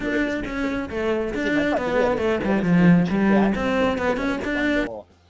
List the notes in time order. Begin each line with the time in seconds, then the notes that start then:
0.00 D4
0.45 C#4
0.89 A3
1.34 D4
1.77 B3
2.17 A3
2.43 G3
2.62 F3
3.09 G3
3.55 C4
3.97 B3
4.16 C#4
4.44 D4